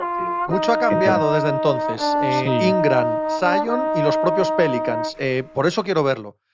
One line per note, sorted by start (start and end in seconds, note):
0.00 0.49 F4
0.51 1.97 D#4
1.97 2.45 D4
2.45 3.42 D#4
3.42 3.66 D4
3.67 5.14 D#4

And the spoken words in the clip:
Que, Mucho ha cambiado desde entonces. Eh, Ingram, Zion y los propios Pelicans. Eh, por eso quiero verlo.